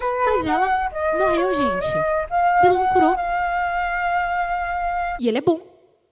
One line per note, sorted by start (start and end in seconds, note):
0.00 0.44 B4
0.45 0.90 F#5
0.91 1.36 D#5
1.36 1.80 C#5
1.80 2.26 D#5
2.29 2.71 F5
2.71 3.16 F#5
3.16 5.19 F5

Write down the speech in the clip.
Mas ela morreu, gente. Deus não curou. E ele é bom